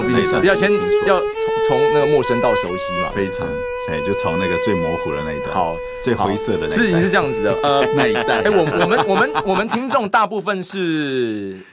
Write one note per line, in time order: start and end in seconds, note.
0.00 0.45 F#4
0.46 1.34 G#4
1.34 2.21 A4
2.21 2.66 B4
2.68 3.11 C#5
3.11 6.24 B4
6.28 9.64 A4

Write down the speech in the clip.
我们来听，要先要从从那个陌生到熟悉嘛，非常，哎，就从那个最模糊的那一段，好，最灰色的那一段。事情是这样子的，呃， 那一代，哎，我我们我们我们听众大部分是。